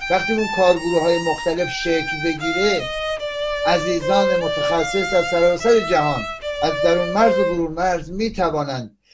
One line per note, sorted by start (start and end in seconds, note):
0.00 0.38 G5
0.38 0.75 A5
0.75 1.55 A#5
1.58 2.38 G5
2.40 2.79 F5
2.79 3.19 D#5
3.19 3.99 D5
4.01 4.41 C5
4.41 4.77 D5
4.77 5.57 F5
5.59 6.39 E5
6.41 7.19 D5
7.19 7.59 C5